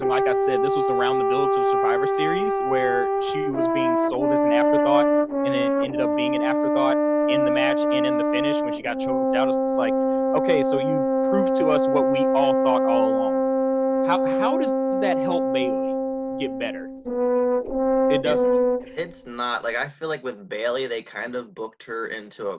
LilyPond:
\new Staff \with { instrumentName = "horn" } { \time 4/4 \tempo 4 = 102 g'1~ | g'2 e'4 d'4~ | d'4 cis'4 d'2~ | d'2. c'4~ |
c'1~ | c'1~ | c'1~ | c'4 b4 c'4 b4 | }